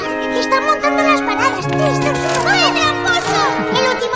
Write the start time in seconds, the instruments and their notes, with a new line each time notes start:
0.00 double bass C4, saxophone D#4, trumpet G#4 D#5
0.78 saxophone C#4, double bass C#4, trumpet F5
1.19 saxophone D#4, trumpet F#5
1.60 double bass C#3, saxophone F4, trumpet C#5 G#5
2.00 trumpet B4
2.41 double bass D4, trumpet A#4 A#5
3.20 saxophone D#4, double bass D#4, trumpet F#5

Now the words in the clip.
Están montando las paradas. Esto es un ¡Ay, tramposo! El último